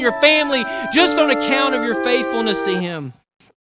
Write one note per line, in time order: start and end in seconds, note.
0.00 0.94 C#4
0.00 0.94 E4
0.00 0.94 E5
0.00 0.50 A5
0.50 0.96 G5
0.95 1.88 D4
0.95 1.89 A4
0.95 1.89 D5
0.95 1.89 F5
1.88 2.80 E4
1.88 2.80 G4
1.88 2.35 C5
1.88 2.80 G5
2.35 2.80 A#4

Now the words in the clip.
your family just on account of your faithfulness to Him.